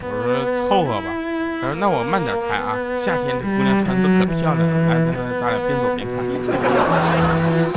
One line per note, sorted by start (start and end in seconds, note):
0.01 0.85 B3
0.85 1.71 E4
1.72 2.56 A#3
2.56 3.42 B3
3.42 3.85 G3
3.86 4.27 F#3
4.27 5.12 E3
5.15 6.00 B3
6.00 6.85 B2
6.85 7.71 E3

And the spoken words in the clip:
我说凑合吧。他说那我慢点开啊，夏天这姑娘穿的都可漂亮了，来来来，咱俩边走边看。